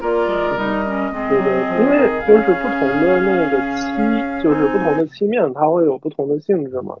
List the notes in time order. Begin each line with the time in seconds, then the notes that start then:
0.00 A#3 F4 A#4 D5
0.27 G#3
0.56 G3 D#4 D#5
0.86 C#4
1.11 G#3 C4 G#4
1.37 F#3
1.68 F3
1.95 D#3
2.20 C#3 C#4 F5
3.93 C#4
4.46 C4 D#4 G#5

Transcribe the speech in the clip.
嗯嗯，嗯，对对，因为就是不同的那个漆，就是不同的漆面，它会有不同的性质嘛。